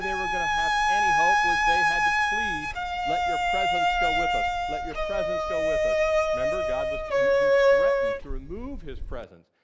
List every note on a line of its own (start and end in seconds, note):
0.00 2.73 G#5
2.75 4.93 F5
4.95 7.10 D#5
7.10 8.19 C#5